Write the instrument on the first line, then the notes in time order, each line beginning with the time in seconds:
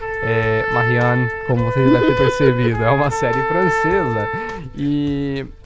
oboe
0.00 A4
1.56 B4
2.71 G#4
3.09 A4